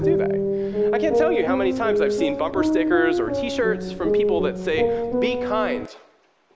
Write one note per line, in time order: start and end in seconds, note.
0.00 0.72 G3
0.72 1.09 G#3
1.10 1.46 A#3
1.46 1.82 C4
1.82 2.17 G#3
2.17 2.54 C#4
2.55 2.90 D#4
2.90 3.26 F4
3.27 3.63 C#4
3.63 3.99 F#3
4.03 4.37 G#3
4.37 4.73 F#3
4.76 5.11 A#3
5.11 5.84 B3